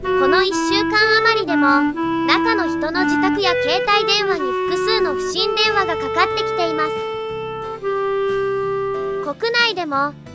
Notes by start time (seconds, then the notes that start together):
0.02 F#4
0.48 E4
0.98 A4
1.45 D4
1.93 E4
2.91 D4
3.41 B4
3.91 A4
4.18 G4
4.36 F#4
5.35 A4
7.81 G4